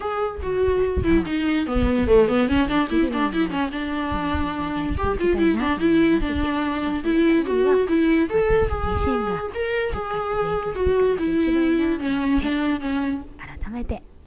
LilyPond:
\new Staff \with { instrumentName = "viola" } { \time 4/4 \tempo 4 = 145 gis'4 fis'4. e'8 dis'4 | b4 a8 b8 cis'8 d'8 e'8 d'8 | e'8 cis'8 d'2. | g'8 f'8 e'8 d'8 e'4 d'4~ |
d'4 e'4 fis'4 e'4 | a'4 gis'2 ais'4 | gis'2 fis'4 e'4~ | e'4 cis'4 d'4 cis'4 | }